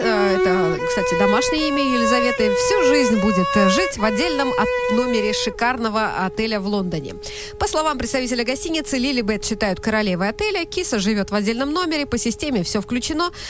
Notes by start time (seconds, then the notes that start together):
0.01 F#4
0.78 B4
1.59 C#5
2.38 B4
3.13 C#5
3.98 B4
5.52 G#4